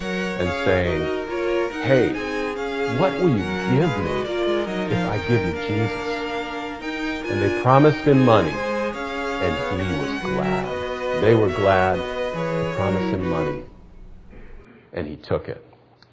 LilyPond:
<<
  \new Staff \with { instrumentName = "violin" } { \time 4/4 \tempo 4 = 141 fis''4 f''4 dis''4 cis''4 | fis''4 gis''4 f''2 | fis''4 f''8 dis''8 d''4 dis''8 f''8 | g''4 f''2. |
g''4 gis''4 g''4 gis''4~ | gis''4 f''2 fis''4~ | fis''8 e''8 dis''2 e''4 | dis''4 cis''2 b'4 | }
  \new Staff \with { instrumentName = "violin" } { \time 4/4 cis''2 ais'2~ | ais'4 gis'2. | ais'4 b'4 ais'2~ | ais'1~ |
ais'2. gis'4 | c''4 cis''2. | b'8 ais'8 b'2 cis''4 | b'2 ais'4 fis'4 | }
  \new Staff \with { instrumentName = "viola" } { \time 4/4 ais'4 gis'4 fis'4 f'4 | dis'2 cis'2~ | cis'4 gis'8 fis'8 f'4 dis'4~ | dis'4 d'2. |
dis'4 f'4 dis'2 | gis'2. cis'4 | fis'1~ | fis'4 gis'4 fis'8 e'8 dis'4 | }
  \new Staff \with { instrumentName = "cello" } { \time 4/4 fis4 cis'4 dis'4 ais4 | dis'4 c'4 cis'2 | fis4 gis4 ais8 gis8 fis8 f8 | dis4 ais2. |
dis'4 d'4 dis'4 c'4 | gis4 cis'4. b8 ais8 gis8 | fis4 b2 ais4 | b4 e4 fis4 b,4 | }
>>